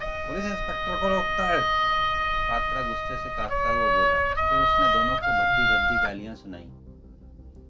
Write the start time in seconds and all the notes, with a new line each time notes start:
0.00 D#5
3.49 C#5
4.36 D#5
5.21 F5